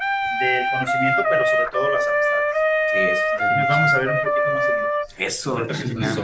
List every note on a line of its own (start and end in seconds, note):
0.00 0.85 G5
0.86 1.24 F5
1.24 1.66 D#5
1.72 2.53 D5
2.53 3.37 D#5
3.38 4.02 F5
4.05 4.24 D#5
4.24 5.09 D5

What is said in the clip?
del conocimiento, pero sobre todo las amistades. Sí, eso Y aquí nos vamos a ver un poquito más seguido. Eso, Eso.